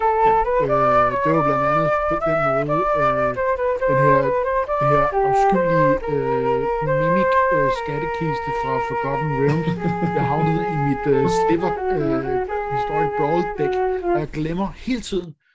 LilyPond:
\new Staff \with { instrumentName = "flute" } { \time 4/4 \tempo 4 = 135 a'4 b'8 d''4 cis''8 d''4~ | d''4 e''4 d''4. c''8 | b'8 c''4 b'8 c''8 d''4 g'8~ | g'8 c''4 ais'2 c''8~ |
c''4. ais'2~ ais'8~ | ais'2 gis'2~ | gis'4 a'4 gis'8 fis'8 e'8 fis'8 | gis'2~ gis'8 fis'4 f'8 | }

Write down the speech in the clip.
Ja. Øh, det var blandt andet på den måde, øh, den her det her afskyelige øh, mimik øh, skattekiste fra Forgotten Realms. Jeg havnede i mit øh, Sliver øh, Historic Brawl deck, og jeg glemmer hele tiden